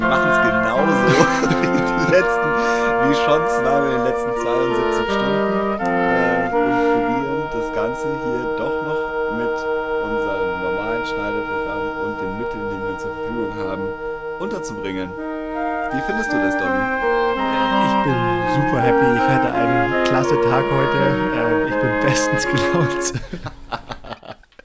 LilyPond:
<<
  \new Staff \with { instrumentName = "flute" } { \time 4/4 \tempo 4 = 83 c''2 a'4 d''4~ | d''2. dis''4 | f''2 g''2~ | g''1~ |
g''1~ | g''4. f''8 g''2 | ais''4 gis''4 g''4 f''8 dis''8 | cis''2 c''4 cis''4 | }
  \new Staff \with { instrumentName = "oboe" } { \time 4/4 f'4 g'4 f'2~ | f'2 ais'2 | a'4 ais'2.~ | ais'1~ |
ais'1~ | ais'2. c''4~ | c''2 ais'4 gis'4 | ais'2 gis'2 | }
  \new Staff \with { instrumentName = "clarinet" } { \time 4/4 a4 g8 c'4. ais4~ | ais2 f'4 g'4 | c'4 d'4 dis'2~ | dis'1~ |
dis'1~ | dis'1 | c'4 f'8 dis'8 cis'8 dis'8 f'4~ | f'4 dis'2 f'4 | }
  \new Staff \with { instrumentName = "bassoon" } { \time 4/4 f4 e4 f4 ais4~ | ais2~ ais8 a8 g4 | f4 ais4 dis2~ | dis1~ |
dis1~ | dis4 dis'4. d'8 c'8 ais8 | gis8 g8 f4 ais8 c'8 cis'8 c'8 | ais8 gis8 fis8 dis8 gis4 cis4 | }
>>